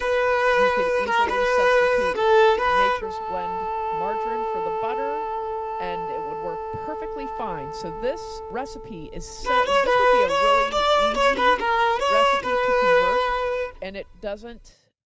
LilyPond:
\new Staff \with { instrumentName = "violin" } { \time 4/4 \tempo 4 = 140 b'2~ b'8 ais'8 b'4~ | b'4 a'4 b'4 a'4~ | a'1~ | a'1~ |
a'1~ | a'2 b'8 cis''8 b'4 | cis''4 d''4 cis''8 b'8 ais'4 | cis''4 b'2. | }